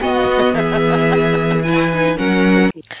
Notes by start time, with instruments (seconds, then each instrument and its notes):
0.00 viola B3, cello B3, violin F#4 D#5
0.53 cello E3, violin G#4 E5
1.62 viola E4, violin B4 G#5
1.93 viola D#4
2.16 cello F#3, viola C#4, violin A#4 F#5